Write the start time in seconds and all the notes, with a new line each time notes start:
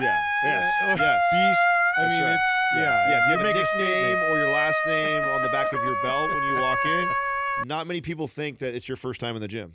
0.00 G#5
0.97 F5
1.93 F#5
2.88 F5
3.35 D#5
5.74 C#5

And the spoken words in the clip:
yeah, yes, Oh, yes. beast. I That's mean, right. it's yeah, yeah. If you you're have a making nickname statement. or your last name on the back of your belt when you walk in, not many people think that it's your first time in the gym.